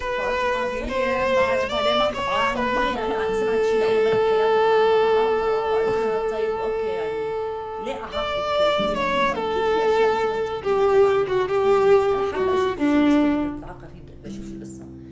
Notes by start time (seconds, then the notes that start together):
0.00 B4
0.88 C5
1.69 D5
2.14 C#5
2.55 B4
2.96 A4
8.12 D5
8.94 C#5
9.34 A4
10.63 G4
11.27 F#4
11.48 G4
12.34 F#4
12.77 D4